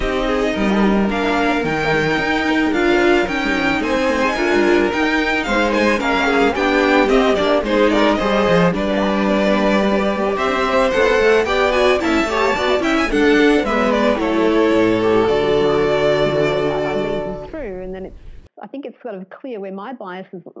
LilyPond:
<<
  \new Staff \with { instrumentName = "violin" } { \time 4/4 \tempo 4 = 110 dis''2 f''4 g''4~ | g''4 f''4 g''4 gis''4~ | gis''4 g''4 f''8 gis''8 f''4 | g''4 dis''8 d''8 c''8 d''8 dis''4 |
d''2. e''4 | fis''4 g''8 gis''8 a''4. g''16 gis''16 | fis''4 e''8 d''8 cis''2 | d''1 | }
  \new Staff \with { instrumentName = "violin" } { \time 4/4 g'8 gis'8 ais'2.~ | ais'2. c''4 | ais'2 c''4 ais'8 gis'8 | g'2 gis'8 ais'8 c''4 |
b'2. c''4~ | c''4 d''4 e''8 cis''8 d''8 e''8 | a'4 b'4 a'2~ | a'1 | }
  \new Staff \with { instrumentName = "viola" } { \time 4/4 dis'2 d'4 dis'4~ | dis'4 f'4 dis'2 | f'4 dis'2 cis'4 | d'4 c'8 d'8 dis'4 gis'4 |
d'2 g'2 | a'4 g'8 fis'8 e'8 g'8 fis'8 e'8 | d'4 b4 e'4. g'8 | fis'1 | }
  \new Staff \with { instrumentName = "cello" } { \time 4/4 c'4 g4 ais4 dis4 | dis'4 d'4 cis'4 c'4 | d'4 dis'4 gis4 ais4 | b4 c'8 ais8 gis4 g8 f8 |
g2. c'4 | b8 a8 b4 cis'8 a8 b8 cis'8 | d'4 gis4 a4 a,4 | d1 | }
>>